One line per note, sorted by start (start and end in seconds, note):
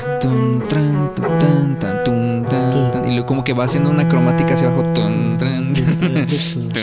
0.00 0.30 B3
0.30 0.61 A3
0.63 0.93 G#3
0.93 1.24 F#3
1.27 1.83 E3
1.83 2.44 B3
2.44 3.67 B2
3.71 6.75 E3